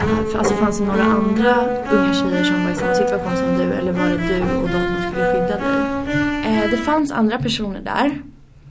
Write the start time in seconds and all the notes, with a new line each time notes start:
0.00 A3
0.46 G#3
0.93 A3
1.38 B3
1.85 C#4
2.31 D4
2.80 B3
3.25 C4
3.96 D4
4.18 E4
4.44 C4
4.66 F4
5.13 B3
5.59 C#4
6.06 D4
6.51 E4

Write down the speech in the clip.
Alltså fanns det några andra unga tjejer som var i samma situation som du eller var det du och de som skulle skydda dig? Eh, det fanns andra personer där.